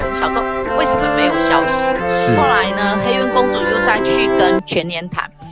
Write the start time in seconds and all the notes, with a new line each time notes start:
0.00 C4 G4 C5 E5
0.64 A3 C4 F5
0.99 D4
1.30 E3 E4 G5
1.63 C4
1.97 F3 A4 F5
2.62 G3 G4 D5
3.28 G2 B4
3.61 F4 C5
3.93 C3 E4 G4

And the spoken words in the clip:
我们想说，为什么没有消息？是。后来呢，黑渊公主又再去跟全联谈，